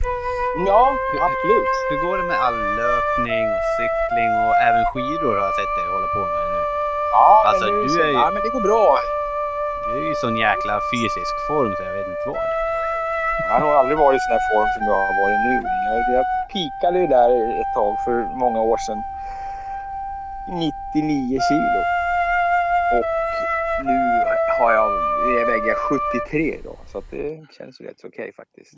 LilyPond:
\new Staff \with { instrumentName = "flute" } { \time 4/4 \tempo 4 = 73 b'4 c''2 d''4 | e''4 f''4 d''2~ | d''1~ | d''2. e''4~ |
e''4 fis''4 g''4 fis''4 | g''1~ | g''2 f''2 | e''4 f''8 e''8 d''2 | }